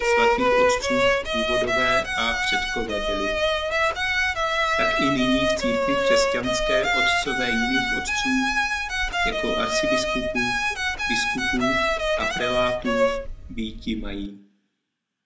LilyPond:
\new Staff \with { instrumentName = "violin" } { \time 4/4 \tempo 4 = 145 ais'4 b'4 cis''4 dis''4 | e''4 fis''2 dis''4~ | dis''4 e''8 fis''4 e''4.~ | e''8 dis''4 cis''2 dis''8~ |
dis''8 f''4 fis''2 gis''8~ | gis''4. fis''8 f''8 dis''4.~ | dis''4 gis''4 fis''8 gis''4 fis''8 | e''4 dis''8 e''16 fis''16 dis''4 cis''4 | }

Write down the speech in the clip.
svatých otců původové a předkové byli tak i nyní v církvi křesťanské otcové jiných otců, jako arcibiskupův, biskupův a prelátův býti mají.